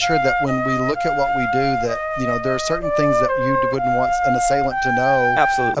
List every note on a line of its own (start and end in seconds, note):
0.00 0.46 F5
0.46 0.93 D#5
0.94 1.87 F5
1.87 2.81 D#5
2.81 3.27 D5
3.27 3.74 C5
3.76 4.70 F5
4.70 5.74 G5